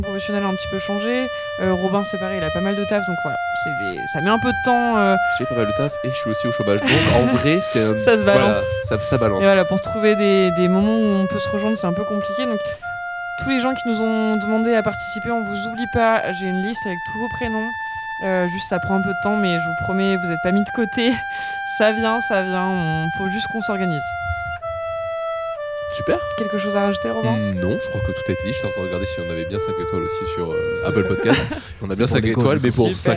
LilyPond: \new Staff \with { instrumentName = "clarinet" } { \time 4/4 \tempo 4 = 61 d''2 dis''4 f''4 | g''4 f''8 dis''8 d''4 dis''4 | c''4 d''4 e''4 cis''4 | d''4 f''2. |
g''4 a''2 f''4~ | f''4 g''2. | f''4 e''4 d''2 | c''2 a'4 ais'4 | }